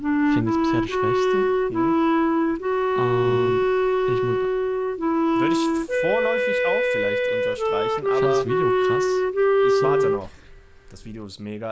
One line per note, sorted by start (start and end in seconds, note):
0.00 0.42 D4
0.42 0.86 E4
0.88 1.71 F#4
1.71 2.58 E4
2.59 4.98 F#4
4.98 5.85 E4
5.88 7.57 B4
7.57 8.00 A4
8.02 8.45 G4
8.45 9.32 F#4
9.33 10.20 G4